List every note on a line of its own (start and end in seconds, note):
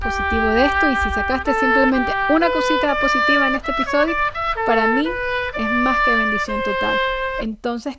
0.01 1.45 G4
1.45 1.92 A4
1.92 2.40 G4
2.40 2.87 B4
2.87 3.59 D5
3.63 3.86 E5
3.86 4.06 C#5
4.06 4.30 D5
4.34 4.55 E5
4.55 5.03 A4
5.04 5.52 B4
5.53 6.47 D5
6.47 7.43 C5